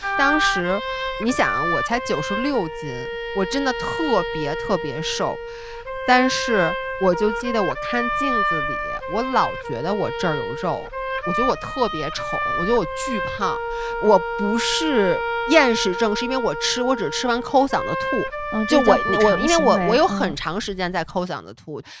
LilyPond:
\new Staff \with { instrumentName = "oboe" } { \time 4/4 \tempo 4 = 95 g'4 c''4 d''4 c''4 | ais'1~ | ais'4~ ais'16 c''2 ais'8 c''16~ | c''16 d''2 c''4 ais'8.~ |
ais'4~ ais'16 c''8 d''8 dis''4 d''8.~ | d''16 c''4 ais'2~ ais'8.~ | ais'1 | c''4 d''2. | }